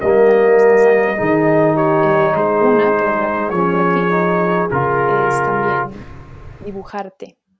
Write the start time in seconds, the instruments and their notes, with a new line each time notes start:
0.00 tuba G3, trombone A#3, horn A#4, trumpet D#5
1.17 tuba D#3, trombone D#4, horn G#4
1.74 horn G4, trumpet C#5
2.34 tuba G#3, horn G#4, trumpet C5
3.50 tuba F3, trombone C#4, trumpet C#5
4.10 trombone D#4
4.70 tuba C#3, trombone F4, trumpet A#4